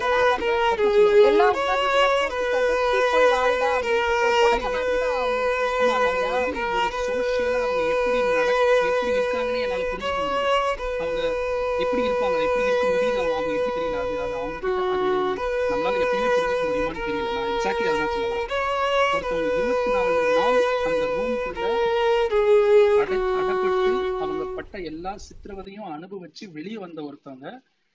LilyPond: \new Staff \with { instrumentName = "violin" } { \time 4/4 \tempo 4 = 78 b'8 ais'8 gis'4 cis''4 b'4~ | b'4 ais'4 b'2~ | b'8 ais'8 b'2.~ | b'4 cis''4 b'2~ |
b'2. fis'4 | b'2 ais'2 | cis''4 b'2. | ais'4 gis'4 fis'2 | }